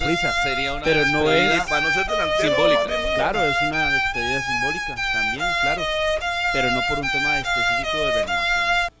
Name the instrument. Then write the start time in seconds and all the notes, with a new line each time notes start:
violin
0.00 F5
0.83 G5
1.25 F5
1.66 G5
2.08 D#5
2.45 D5
2.87 D#5
3.33 F5
3.72 G5
4.13 G#5
4.96 G5
5.39 F5
5.77 D#5
6.20 F5
7.02 G5
7.44 F5
7.83 D#5
8.27 F5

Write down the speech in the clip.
Saprissa. sería una Pero no es- para no ser delantero, simbólica. más bien muy Claro, bueno. es una despedida simbólica también, claro. Pero no por un tema específico de renovación.